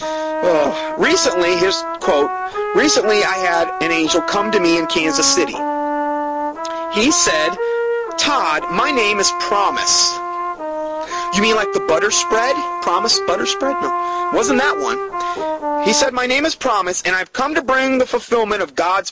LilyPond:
\new Staff \with { instrumentName = "trombone" } { \time 4/4 \tempo 4 = 119 dis'2 e'2 | fis'4 gis'4 fis'2 | e'2 cis'4 d'4~ | d'4 e'4 f'4 ais'4 |
e'4 f'2.~ | f'4 dis'4 f'4 g'4 | f'2 g'4 f'4~ | f'8 g'16 gis'16 g'4 f'8 dis'8 d'4 | }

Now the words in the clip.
uh, recently, here's quote, recently I had an angel come to me in Kansas City. He said, Todd, my name is Promise. You mean like the butter spread? Promise butter spread? No, wasn't that one. He said, my name is Promise, and I've come to bring the fulfillment of God's